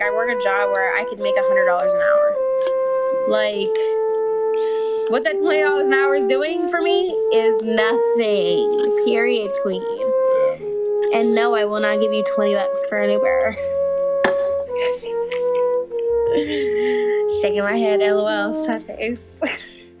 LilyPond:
\new Staff \with { instrumentName = "horn" } { \time 4/4 \tempo 4 = 102 b'2 c''4 d''4 | c''2 a'2~ | a'4 g'2 f'8 g'8 | a'4 ais'4 gis'2 |
cis''8 ais'8 c''4 gis'2 | cis''2 c''4 cis''4~ | cis''4 b'8 ais'8 b'4 ais'4 | gis'2 g'4 dis'4 | }